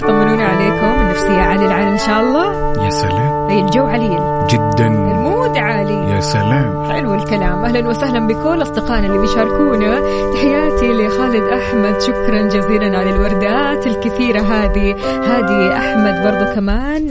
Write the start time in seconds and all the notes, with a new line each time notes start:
0.00 D3 F#4 A4 D5
0.38 E3 E4
0.78 F#3 D4
1.19 G3
1.58 A3 E5
1.98 C#4
2.33 D3 D4 F#5
9.07 G3 B4 D5
10.68 G4
14.99 C4 C5 E5
15.40 F5
15.76 D5 G5
16.17 B3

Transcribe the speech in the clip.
طمنونا عليكم. النفسية عالي العال إن شاء الله. يا سلام. هي الجو عليل. جدا. المود عالي. يا سلام. حلو الكلام. أهلا وسهلا بكل أصدقائنا اللي بيشاركونا. تحياتي لخالد أحمد. شكرا جزيلا على الوردات الكثيرة هذه. هادي أحمد برضو كمان.